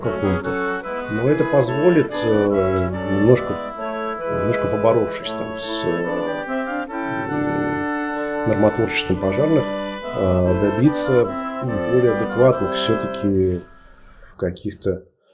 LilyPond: <<
  \new Staff \with { instrumentName = "clarinet" } { \time 4/4 \tempo 4 = 144 fis'8 gis'8 a'4 b'2 | cis''4 d''4 e''4 d''4~ | d''4 cis''4 b'2~ | b'8 cis''2 d''4 e''8 |
f''8 g''4 fis''2~ fis''8~ | fis''2 d''2 | e''4 c''4 d''4 e''4 | d''2 c''2 | }
  \new Staff \with { instrumentName = "oboe" } { \time 4/4 cis'4 fis'4 e'8 fis'8 gis'4 | a'4 gis'8 fis'8 e'4 a'4 | e'1~ | e'4. a'4. g'4~ |
g'8 a'2.~ a'8~ | a'2 b'2~ | b'4. a'8 g'8 f'8 e'4 | a'4 g'8 f'8 e'2 | }
  \new Staff \with { instrumentName = "saxophone" } { \time 4/4 a8 b8 cis'4 b4 e'4~ | e'4 d'4 cis'2 | b4 a4 gis2~ | gis8 a4 e'4 d'4 c'8 |
d'8 e'4 d'2~ d'8~ | d'1 | b4 e'4 d'4 c'4~ | c'4 b4 g2 | }
  \new Staff \with { instrumentName = "bassoon" } { \time 4/4 fis2 gis4 e4 | a4 b4 cis'4 fis4 | gis4 a4 e2~ | e8 a,4 a4 b4 c'8~ |
c'8 cis'4 d'2 d8~ | d2 g2 | gis4 a4 b4 c'4 | f4 g4 c2 | }
>>